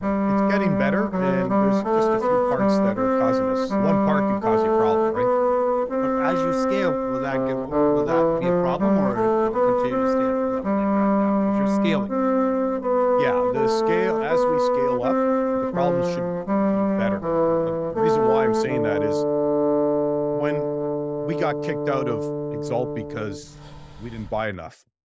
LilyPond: \new Staff \with { instrumentName = "bassoon" } { \time 4/4 \tempo 4 = 82 g4. fis8 g8 a8 b8 g8 | c'4 g4 a4 b4 | c'2 c8 d8 e8 f8 | g8 a8 b8 c'4 g4.~ |
g8 c'4 b4 a4 b8~ | b8 c'4 f4 g4 e8~ | e8 a4 d2~ d8~ | d1 | }